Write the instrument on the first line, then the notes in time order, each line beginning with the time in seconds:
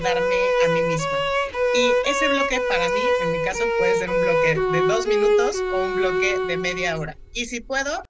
violin
0.00 B4
0.98 C#5
1.53 B4
2.03 C#5
2.50 B4
3.53 A#4
4.07 B4
4.55 F#4
5.05 G#4
5.53 F#4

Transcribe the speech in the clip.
darme a mí misma. Y ese bloque para mí, en mi caso, puede ser un bloque de dos minutos o un bloque de media hora. Y si puedo,